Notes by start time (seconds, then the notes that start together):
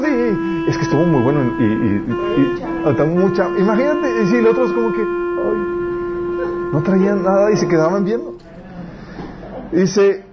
0.00 E4
2.06 F4
2.62 E4
3.12 F4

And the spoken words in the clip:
sí, es que estuvo muy bueno y, y, y- y- estuvo mucha. Imagínate, y si los otros como que, ay, no traían nada y se quedaban viendo. Dice,